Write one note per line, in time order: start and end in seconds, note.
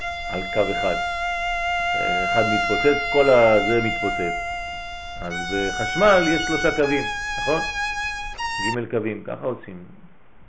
0.00 5.30 F5
5.30 6.81 F#5
6.82 8.34 G#5
8.38 8.74 A#5